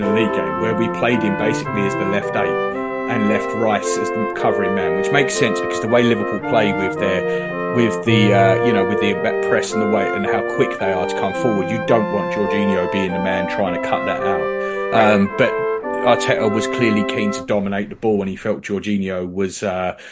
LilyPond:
<<
  \new Staff \with { instrumentName = "trumpet" } { \time 4/4 \tempo 4 = 110 a'2 b'4 c''4 | d''4 e''2 c''4 | d''8. dis''2 d''8 dis''8 f''16~ | f''8. dis''2 d''4~ d''16~ |
d''8. dis''4 f''4 d''4 g''16~ | g''4.~ g''16 a''2~ a''16 | g''4 e''4 d''2 | c''4 d''4 e''2 | }
  \new Staff \with { instrumentName = "horn" } { \time 4/4 e'4 f'2 g'4~ | g'2. f'4~ | f'8. g'4 f'2 ais'16~ | ais'4.~ ais'16 a'4 f'4~ f'16~ |
f'8. g'4 f'2 ais'16~ | ais'8. c''2.~ c''16 | d''4 c''2 b'4 | a'4 g'2. | }
  \new Staff \with { instrumentName = "trombone" } { \time 4/4 c'2 d'4 e'4 | b4 c'2. | ais4.~ ais16 c'4 ais8 c'8 d'16~ | d'8. c'8 ais8 c'4 ais4~ ais16~ |
ais4.~ ais16 c'4 ais8 c'8 d'16~ | d'8. c'4 f'4.~ f'16 e'8 | d'4 e'8 f'8 g'2 | e'4 d'4 c'2 | }
  \new Staff \with { instrumentName = "tuba" } { \time 4/4 a8 g8 f4 e8 d8 c8 e8 | g4 c'4 ais4 a4 | gis8. g4 a4 ais4 d16~ | d16 dis8 f2 ais,4 ais16~ |
ais16 a8 g4 a4 ais4 g16~ | g8. e4 f4 a4~ a16 | b4 c'4 g2 | a4 b4 c'2 | }
>>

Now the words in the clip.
a league game, where we played him basically as the left eight and left Rice as the covering man, which makes sense because the way Liverpool play with their with the uh, you know with the press and the way and how quick they are to come forward, you don't want Jorginho being the man trying to cut that out. Um, but Arteta was clearly keen to dominate the ball, and he felt Jorginho was uh,